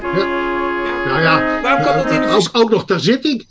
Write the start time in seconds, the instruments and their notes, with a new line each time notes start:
0.00 bassoon C#3, clarinet F4, oboe G#4, flute C#5
1.19 bassoon C4, clarinet D#4, flute D#5
1.61 bassoon C#4, clarinet C#4, flute F5
2.00 bassoon C4, clarinet D#4, flute D#5